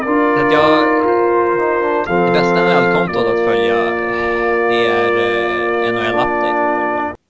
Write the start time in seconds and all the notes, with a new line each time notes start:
0.00 D4 F4 A#4 D5
0.58 D#4
1.03 F4 C5
1.58 D#4
1.81 D4
2.06 F3 C4 A4 F5
3.07 A#3 F4 D5
6.12 D4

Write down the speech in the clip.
att jag, eh, det bästa NHL-kontot att följa, eh, det är eh, NHL Update heter det va?